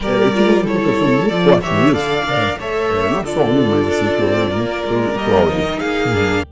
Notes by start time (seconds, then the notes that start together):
0.00 G3 G4 A#4 D5
0.33 F4
0.63 E4 A4 C#5
1.28 F3 F4 D5
1.61 E3 G4 C#5 E5
1.91 D3 A4 D5 F5
2.24 D4 A#4
2.58 A3 A4 C#5 E5
3.09 G4
3.23 D3 F4 A4 D5
3.88 D4
4.19 C4
4.50 A#3 A#4
4.85 G#3
5.13 G3 A#3 D#5
5.49 F3 D#4
5.62 D#3
5.79 A#3 G#4 F5
6.13 D4